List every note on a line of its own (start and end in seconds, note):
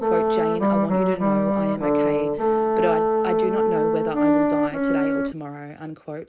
0.00 0.58 A3
0.58 0.88 G3
0.88 1.18 F#3
1.19 1.78 G3
1.79 2.37 D3
2.37 4.13 A3
4.13 4.71 D4
4.71 5.30 C#4